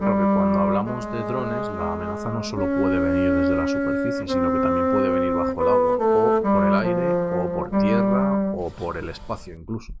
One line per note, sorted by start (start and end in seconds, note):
0.00 0.83 G3
0.83 2.54 G#3
2.54 4.25 C#4
4.27 5.55 C4
5.57 5.98 B3
5.98 6.41 A3
6.42 6.81 G3
6.81 7.67 F3
7.71 8.57 G3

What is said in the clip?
Claro que cuando hablamos de drones, la amenaza no solo puede venir desde la superficie, sino que también puede venir bajo el agua, o por el aire, o por tierra, o por el espacio incluso.